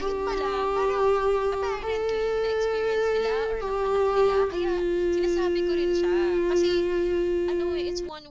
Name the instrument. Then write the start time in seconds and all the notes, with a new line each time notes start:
viola
0.00 G4
1.82 A4
3.61 G4
4.51 F4